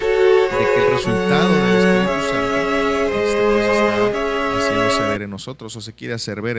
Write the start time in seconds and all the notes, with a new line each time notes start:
0.00 F#4 A4 C#5
0.50 G#4 B4
1.02 F#3 A4 C#5 F#5
2.03 C#4 G#4 E5
3.06 G#3 C5 D#5
4.12 C#4 C#5 E5